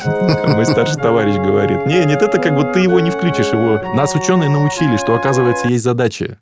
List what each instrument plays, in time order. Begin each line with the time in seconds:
0.00 tuba G#3, trombone D#4, horn C5, trumpet F#5
0.95 tuba C#3, trombone C#4, horn G#4, trumpet F5
1.88 tuba C#4, trombone G#4, horn C#5
2.36 tuba B3
2.86 tuba A3, trombone C#4, trumpet F#5
3.30 tuba G#3
3.81 tuba F#3, trombone F#4, trumpet A#5
4.75 tuba C#4, trombone F4, trumpet G#5
5.26 horn B4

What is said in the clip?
мой старший товарищ говорит. Не, нет, это как бы ты его не включишь. его. Нас ученые научили, что, оказывается, есть задачи.